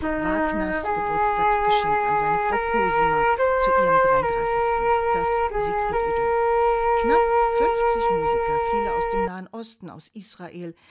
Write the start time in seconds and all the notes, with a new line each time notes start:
0.02 D#4
0.83 G#4
2.52 A#4
3.38 C5
4.22 A#4
5.50 G#4
5.92 A#4